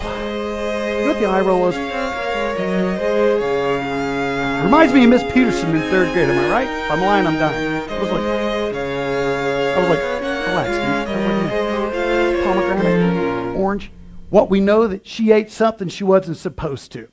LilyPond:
<<
  \new Staff \with { instrumentName = "violin" } { \time 4/4 \tempo 4 = 141 dis''1 | f''2 dis''2 | f''1~ | f''4. gis''2 g''8~ |
g''2~ g''8 dis''4.~ | dis''8 f''2.~ f''8 | fis''4 f''4 dis''2 | f''4 cis''4 c''8 ais'4. | }
  \new Staff \with { instrumentName = "violin" } { \time 4/4 c''1 | cis''2. c''4 | cis''4 gis'2.~ | gis'2~ gis'8 ais'4.~ |
ais'2~ ais'8 c''4.~ | c''8 cis''2.~ cis''8~ | cis''2. c''4~ | c''4. ais'8 a'4 f'4 | }
  \new Staff \with { instrumentName = "viola" } { \time 4/4 gis'1~ | gis'4 ais'2 gis'4~ | gis'4 cis'2.~ | cis'8 f'8. dis'4~ dis'16 f'4 dis'8~ |
dis'2.~ dis'8 gis'8~ | gis'1 | cis'8 dis'8 f'8 cis'8 ais'4 gis'8 g'8 | f'2 dis'8 cis'4. | }
  \new Staff \with { instrumentName = "cello" } { \time 4/4 gis1 | cis'8 c'8 ais8 gis8 fis4 gis4 | cis1~ | cis8 cis'4 c'4 d'4 dis'8~ |
dis'4. dis4 gis4.~ | gis8 cis2~ cis8 cis'8 b8 | ais4 gis4 g4 gis4 | a4 ais4 f4 ais,4 | }
>>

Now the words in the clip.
You know what the eye roll is? It reminds me of Miss Peterson in third grade. Am I right? If I'm lying, I'm dying. It was like, I was like, relax, dude. I wasn't there. Pomegranate, orange. What we know that she ate something she wasn't supposed to.